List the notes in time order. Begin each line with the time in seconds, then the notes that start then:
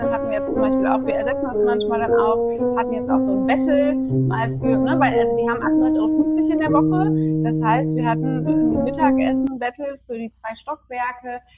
0.00 C#4
0.55 C4
1.04 C#4
1.52 G#3
2.08 A#3
2.58 B3
3.07 C4
4.09 C3
4.62 C4
5.11 A#3
5.62 D#4
6.65 D#3
8.45 D#4
8.73 C#4
8.99 C4